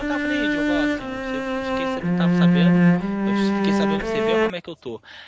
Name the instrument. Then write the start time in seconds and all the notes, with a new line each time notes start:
cello
0.00 D4
0.98 C4
2.02 F3
3.00 G3
4.01 A3